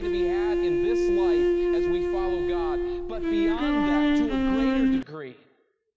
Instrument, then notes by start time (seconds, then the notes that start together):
viola
0.02 F4
3.22 E4
3.59 D4
4.29 C4